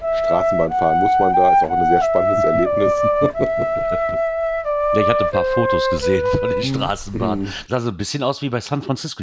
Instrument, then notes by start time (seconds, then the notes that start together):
flute
0.00 E5
0.67 F#5
1.32 G5
1.68 F#5
2.01 E5
2.65 D5
3.33 E5
4.64 D5
5.32 C5
6.00 B4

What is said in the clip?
Straßenbahn fahren muss man da. Ist auch ein sehr spannendes Erlebnis. Ja, ich hatte ein paar Fotos gesehen von den Straßenbahnen. Sah so ein bisschen aus wie bei San Francisco.